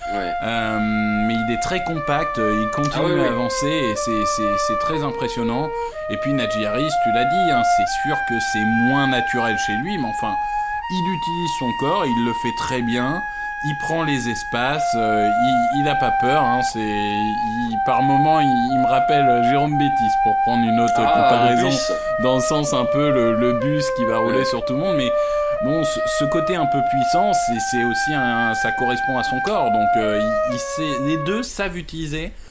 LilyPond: \new Staff \with { instrumentName = "flute" } { \time 4/4 \tempo 4 = 61 f''2 d''4 c''4 | d''4 ais'4 dis''4 f''4 | g''2 gis''4 ais''4~ | ais''4 gis''2 f''4 |
g''4 gis''4 g''4 f''4 | g''4 f''4 dis''4 d''4 | c''4 d''4 dis''4 f''4 | g''2 f''8 dis''8 cis''4 | }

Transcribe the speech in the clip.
Euh, mais il est très compact, euh, il continue ah à avancer et c'est très impressionnant. Et puis Najee Harris, tu l'as dit, hein, c'est sûr que c'est moins naturel chez lui, mais enfin, il utilise son corps, il le fait très bien. Il prend les espaces, euh, il, il a pas peur. Hein, c'est, il, par moment, il, me rappelle Jérôme Bétis pour prendre une autre ah, comparaison, dans le sens un peu le, le bus qui va rouler sur tout le monde. Mais bon, ce, côté un peu puissant, c'est aussi un, ça correspond à son corps. Donc, euh, il, sait, les deux savent utiliser